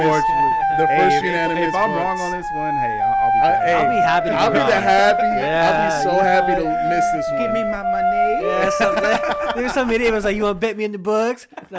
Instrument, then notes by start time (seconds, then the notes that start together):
flute
0.00 A5
0.60 G5
1.19 A5
2.40 G#5
2.99 G5
3.59 F5
4.19 E5
4.81 F5
5.39 G#5
5.99 G5
6.63 F5
7.16 E5
7.81 F5
8.41 D5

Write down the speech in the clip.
Unfortunately, the Hey, first if, if- unanimous. if I'm wrong on this one, hey, I'll, I'll be. I, hey, I'll be happy to I'll be be wrong. the happy. I'll be so you happy know to miss this one. Give me my money. Yeah, some, there's some idiot was like, "You want to bet me in the books?" And I